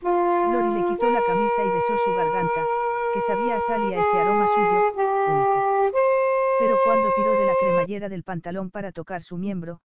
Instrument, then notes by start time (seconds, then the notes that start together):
saxophone
0.02 F4
0.98 A#4
3.93 G#4
4.93 G4
5.92 C5